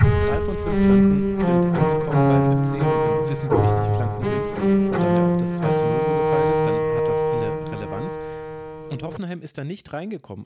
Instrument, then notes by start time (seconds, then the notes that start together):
double bass
0.01 G#3
0.71 G3
1.41 F3
1.77 D#3
2.12 C#3
2.81 D#3
3.53 G#2
4.22 G#3
4.59 G3
4.96 F3
5.63 D#3